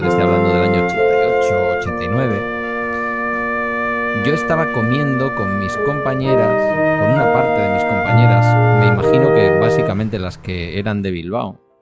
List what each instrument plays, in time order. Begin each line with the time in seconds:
0.00 tuba F3, trombone C4, horn A4, trumpet F5
0.94 tuba A3, trombone F4, horn C5
1.83 tuba A#3, horn A#4, trumpet D5
5.75 tuba G#3
6.22 tuba G3, trombone D#4, trumpet D#5
6.70 tuba D#3
7.15 tuba A#3, trumpet F5
8.05 tuba A#2, trombone D4
8.52 horn G#4
8.98 tuba D#3, trombone A#3, horn G4, trumpet D#5